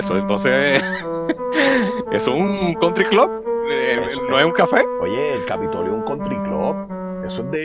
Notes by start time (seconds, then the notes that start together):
0.00 G3
0.65 F#3
0.99 E3
1.35 B3
2.04 A3
2.37 G3
2.72 A3
3.44 A#3
4.12 B3
5.52 A3
6.17 G3
6.88 F#3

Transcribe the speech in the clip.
eso, entonces es un country club. Eh, no es un café. Oye, el Capitolio es un country club. Eso es de